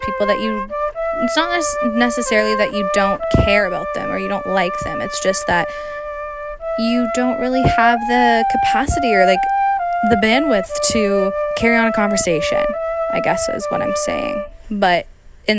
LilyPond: \new Staff \with { instrumentName = "flute" } { \time 4/4 \tempo 4 = 132 c''4. d''8 e''4 d''4~ | d''4 c''4 d''4 e''4 | d''1~ | d''2~ d''8 e''4.~ |
e''8 f''4 gis''4 g''4 f''8~ | f''8 g''4 f''4 e''4 d''8~ | d''4. e''4. d''4 | e''2 d''2 | }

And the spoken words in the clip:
people that you it's not necessarily that you don't care about them or you don't like them. It's just that you don't really have the capacity or like the bandwidth to carry on a conversation, I guess is what I'm saying. But in